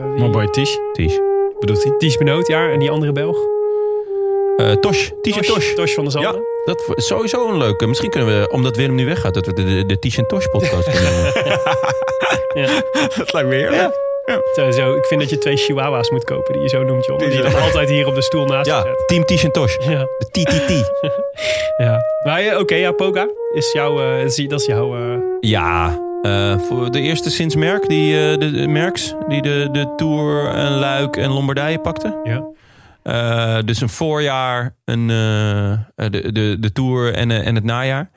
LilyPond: \new Staff \with { instrumentName = "horn" } { \time 4/4 \tempo 4 = 59 gis'4 g'8 gis'8 ais'4 gis'4 | g'4 gis'4 ais'2~ | ais'2 c''2~ | c''4 cis''4 c''4 gis'8 ais'8 |
c''1 | cis''4 dis''4 gis'4 ais'4 | gis'8 fis'8 f'2 g'4 | f'8 dis'8 d'2 dis'4 | }